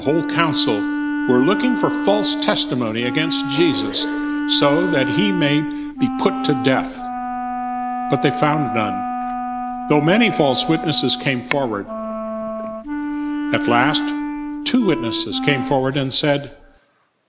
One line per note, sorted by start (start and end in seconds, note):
0.00 2.95 D4
2.97 3.95 C#4
3.96 5.92 D4
5.94 6.92 C4
6.93 11.85 B3
11.85 12.83 A3
12.84 14.77 D4
14.77 15.26 E4
15.27 15.76 C4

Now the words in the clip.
whole council were looking for false testimony against Jesus so that he may be put to death. But they found none, though many false witnesses came forward. At last, two witnesses came forward and said,